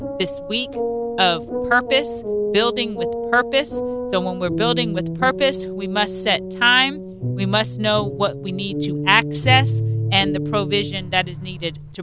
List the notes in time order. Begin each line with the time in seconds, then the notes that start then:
0.00 C#4
0.73 A#3
1.49 B3
1.86 A#3
2.22 G#3
2.95 A#3
3.70 B3
4.46 E3
5.19 F#3
7.21 B2
7.97 C#3
8.68 D3
9.43 A2
10.19 D3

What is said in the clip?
this week of purpose, building with purpose. So when we're building with purpose, we must set time. We must know what we need to access and the provision that is needed to